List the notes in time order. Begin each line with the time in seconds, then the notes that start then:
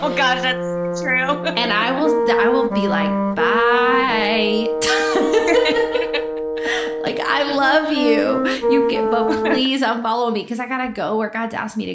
0.00 F3
2.02 A#3
2.69 G3
3.36 A#3
4.07 D#3
7.59 D#4
7.93 D4
8.23 C4
8.60 A#3
8.92 A3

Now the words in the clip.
oh gosh, that's true. and I will, I will be like, bye. like I love you. You get, but please unfollow me because I gotta go where God's asked me to